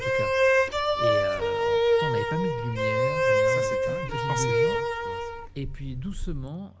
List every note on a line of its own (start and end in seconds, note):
0.00 0.68 C5
0.72 1.39 D5
1.39 2.75 A#4
2.75 4.08 C5
4.08 5.45 A#4